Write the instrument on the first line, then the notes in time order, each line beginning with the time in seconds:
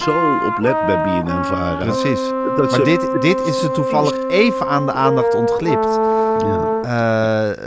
trombone
0.00 F4
0.64 D#4
1.25 C#4
1.86 C4
4.99 A#3
5.62 A3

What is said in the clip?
zo op let bij BNN-Vara. Precies. Dat Maar ze- dit, dit is er toevallig even aan de aandacht ontglipt. Ja. Eh,